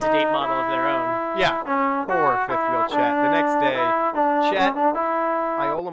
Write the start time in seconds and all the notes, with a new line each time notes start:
0.00 D#4
0.41 E4
1.65 C#4
2.09 F#4
2.49 E4
2.91 D4
3.74 E4
4.14 D4
4.56 C#4
4.75 D4
4.94 E4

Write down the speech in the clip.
to date model of their own. Yeah. Poor fifth wheel Chet. The next day, Chet, Iola